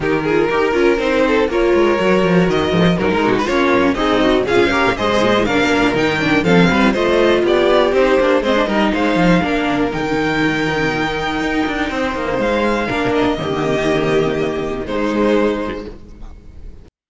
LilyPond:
<<
  \new Staff \with { instrumentName = "violin" } { \time 4/4 \tempo 4 = 121 ais'2 c''4 cis''4~ | cis''4 dis''4 ais'8. b'16 cis''4 | dis''4 f''4 dis''4 f''4 | g''4 f''4 dis''4 d''4 |
c''4 dis''4 f''2 | g''1~ | g''4 f''4. dis''4.~ | dis''2 c''2 | }
  \new Staff \with { instrumentName = "violin" } { \time 4/4 g'8 gis'8 ais'4. a'8 ais'4~ | ais'2 fis'16 ais'16 fis'8 f'4 | dis'4 gis'8 ais'8 c''4 ais'4~ | ais'4 a'8 b'8 c''4 g'4~ |
g'4 c''8 ais'8 c''4 ais'4~ | ais'1 | c''2 ais'4 g'4~ | g'2 dis'2 | }
  \new Staff \with { instrumentName = "viola" } { \time 4/4 dis'8 f'8 g'8 f'8 dis'4 f'4 | fis'2 dis'4 cis'4 | gis'8 fis'8 f'8 g'8 gis'4 d'4 | dis'8 d'8 c'4 f'2 |
dis'8 d'8 c'16 d'16 dis'4. d'4 | dis'1~ | dis'2 d'4 ais4~ | ais2 gis2 | }
  \new Staff \with { instrumentName = "cello" } { \time 4/4 dis4 dis'8 cis'8 c'4 ais8 gis8 | fis8 f8 dis8 f8 fis16 gis8. ais4 | c'4 cis'4 gis4 ais4 | dis4 f8 g8 a4 b4 |
c'8 ais8 gis8 g8 gis8 f8 ais4 | dis2. dis'8 d'8 | c'8 ais8 gis4 ais4 dis4~ | dis2 gis2 | }
>>